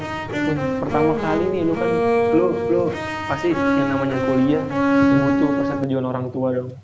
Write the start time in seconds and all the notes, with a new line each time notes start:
0.00 D#4
0.32 D4
0.56 C4
0.89 A#3
1.17 G#3
1.75 A#3
2.93 D#4
3.52 C#4
4.11 C4
4.69 C#4